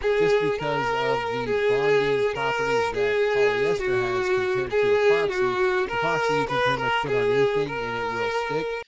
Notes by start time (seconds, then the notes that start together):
0.01 G#4
0.58 A#4
1.46 G#4
2.34 A#4
2.94 G#4
3.79 F#4
4.70 G#4
5.29 F#4
5.88 A#4
6.48 B4
6.77 A#4
7.07 G#4
7.67 A#4